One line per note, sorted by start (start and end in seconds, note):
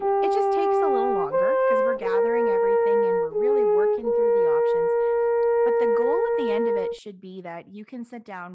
0.00 1.30 G4
1.30 1.97 C5
2.01 3.31 A#4
3.31 3.98 G#4
4.03 6.98 A#4